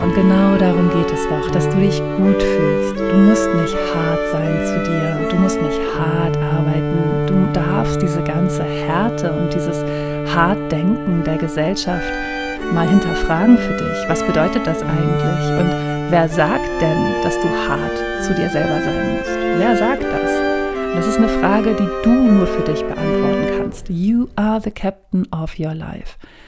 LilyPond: <<
  \new Staff \with { instrumentName = "violin" } { \time 4/4 \tempo 4 = 81 a'2. b'4 | cis''4 d''4 e''2 | fis''1~ | fis''1 |
g''4 fis''4 e''2 | fis''2 a''2 | g''2 f''4 g''4 | e''4 dis''2 d''4 | }
  \new Staff \with { instrumentName = "clarinet" } { \time 4/4 e'4 fis'2 g'4 | a'2 b'4 a'4~ | a'1~ | a'1 |
b'4 fis'4 b'4 a'4~ | a'2 d''2~ | d''4 c''2 g'4~ | g'2 fis'4 g'4 | }
  \new Staff \with { instrumentName = "viola" } { \time 4/4 cis'2 d'2 | e'4 d'2 cis'4 | d'1~ | d'1~ |
d'2. cis'4 | d'2 f'2~ | f'4 e'4 f'4 d'4 | c'2 a4 b4 | }
  \new Staff \with { instrumentName = "double bass" } { \time 4/4 a4 fis4 d4 g4~ | g4 fis4 g4 a4 | d1~ | d2. d'4 |
b4 a4 g4 a4 | d2 d'8 c'8 ais8 a8 | ais8 g8 c'4 a4 b4 | c'2. g4 | }
>>